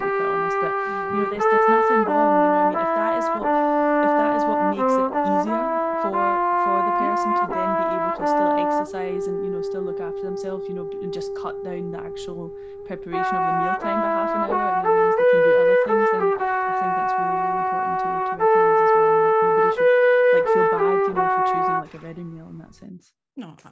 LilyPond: \new Staff \with { instrumentName = "trombone" } { \time 4/4 \tempo 4 = 88 g'2 a'4 d'4 | e'4 d'2 c'8 d'8 | e'4 f'2 e'4 | d'4 g'2.~ |
g'2.~ g'16 fis'8.~ | fis'16 e'4 fis'8 a'8 b'4 a'8 g'16 | fis'2. a'4~ | a'4 b'4 a'8 g'8 fis'4 | }